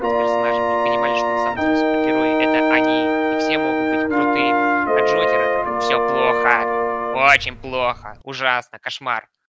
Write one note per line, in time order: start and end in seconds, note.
0.00 1.56 A#3
0.00 1.56 F4
0.00 1.58 D5
0.00 1.56 A#5
1.56 4.09 D#4
1.56 4.08 D#4
1.56 4.86 A#4
1.56 4.09 G5
4.08 4.86 D4
4.08 7.21 F4
4.08 4.86 F5
4.86 5.64 A3
4.86 5.64 C5
4.86 5.64 D#5
5.65 7.21 A#3
5.65 7.22 A#4
5.65 7.21 D5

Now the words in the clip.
персонажами и понимали, что на самом деле супергерои это они, и все могут быть крутыми, а Джокер это все плохо, очень плохо, ужасно, кошмар,